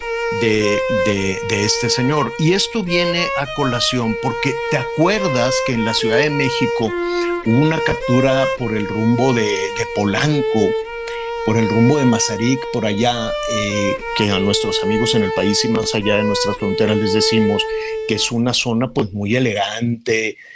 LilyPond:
\new Staff \with { instrumentName = "violin" } { \time 4/4 \tempo 4 = 105 ais'4 c''4 ais'2~ | ais'4 c''8 cis''8 dis''4 ais'4~ | ais'4 c''4 ais'8 a'8 ais'4 | f'4 ais'4 c''4 ais'4~ |
ais'2 a'4 ais'4~ | ais'2. d''4 | c''8 ais'8 a'2. | b'4 a'2. | }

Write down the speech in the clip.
de, de, este señor. Y esto viene a colación porque te acuerdas que en la Ciudad de México hubo una captura por el rumbo de, de Polanco, por el rumbo de Mazarik, por allá, eh, que a nuestros amigos en el país y más allá de nuestras fronteras les decimos que es una zona pues muy elegante,